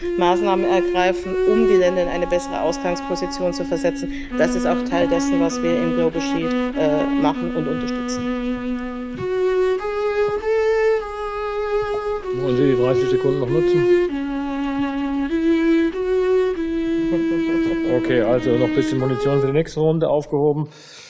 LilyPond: \new Staff \with { instrumentName = "viola" } { \time 4/4 \tempo 4 = 98 f'2 fis'4 cis'4~ | cis'2. b4 | cis'4 b4 cis'8 b8 cis'4 | b2. fis'4 |
gis'4 a'4 gis'2 | fis'2 f'4 cis'4~ | cis'4 e'4 fis'4 e'4~ | e'2 dis'4 gis'4 | }